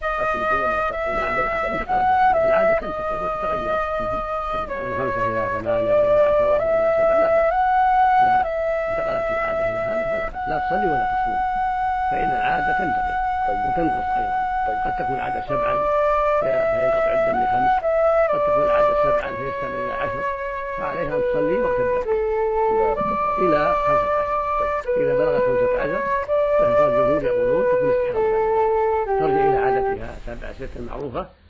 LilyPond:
\new Staff \with { instrumentName = "flute" } { \time 4/4 \tempo 4 = 64 dis''4 e''4 fis''8 e''8 dis''4~ | dis''4 cis''4 d''4 e''4 | fis''4 e''2 fis''4~ | fis''1~ |
fis''8 d''4 e''4 fis''8 e''8 d''8~ | d''8 cis''2 b'4 a'8~ | a'8 d''2 b'4 cis''8 | d''4 b'4 a'4 g'4 | }